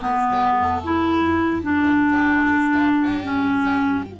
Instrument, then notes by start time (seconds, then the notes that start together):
clarinet
0.01 B3
0.83 E4
1.62 D4
3.23 C#4